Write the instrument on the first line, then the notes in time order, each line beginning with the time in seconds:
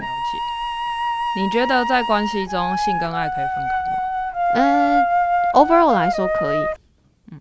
flute
0.00 A#5
2.46 G#5
3.10 F#5
4.32 F5
5.52 F#5
5.86 F5
6.13 D#5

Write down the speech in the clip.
了解。你觉得在关系中，性跟爱可以分开吗？嗯，overall 来说可以，嗯，